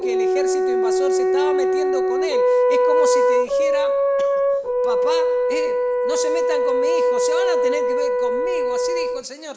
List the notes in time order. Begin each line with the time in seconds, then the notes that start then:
0.00 F#4
2.30 B4
3.47 C#5
4.64 B4